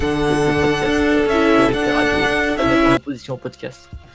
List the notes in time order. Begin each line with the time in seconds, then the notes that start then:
0.00 D3 D4 A4 F#5
0.85 D4
1.26 C#4 E5
1.32 E4
1.73 D4 F#5
2.57 C#4 E4 E5
2.83 B4